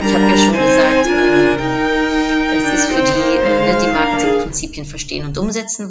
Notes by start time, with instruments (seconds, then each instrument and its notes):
0.00 cello G3, viola D4, violin A#4 A#5
0.52 cello C4, viola D#4, violin C5 G#5
1.04 cello D4, viola F4, violin A#4
1.57 viola D#4, cello D#4, violin G5
2.63 cello D4
2.89 cello C4, violin C5
3.16 cello A#3
3.43 cello G#3, violin F5
3.93 cello A#3, viola D4, violin A#4
4.21 violin G#4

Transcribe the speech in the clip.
ich habe ja schon gesagt, ähm, es ist für die, äh, ne, die Marketingprinzipien verstehen und umsetzen